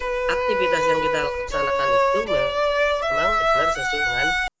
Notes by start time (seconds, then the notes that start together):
0.00 B4
1.51 C#5
2.27 D5
3.01 E5
3.75 F#5